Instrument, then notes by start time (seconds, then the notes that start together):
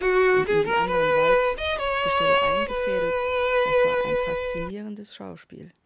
violin
0.01 F#4
0.46 G#4
0.65 A#4
0.87 B4
1.57 D#5
1.78 C#5
2.67 B4